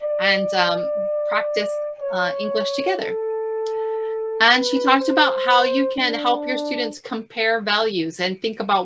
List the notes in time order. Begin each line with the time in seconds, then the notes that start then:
0.00 D5
1.98 C#5
2.98 A4
4.49 B4
4.97 C5
5.98 D4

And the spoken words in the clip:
and um, practice uh, English together. And she talked about how you can help your students compare values and think about